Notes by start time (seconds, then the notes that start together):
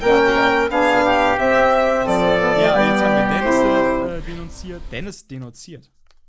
0.00 A#3 C#4 A#4 G5
0.68 B3 D4 G#4 F5
1.04 G4
1.37 C4 E5
2.05 F3 A4 D5
2.39 B3
2.55 A3
2.72 G3 B3 G4
3.39 C3 E4 C5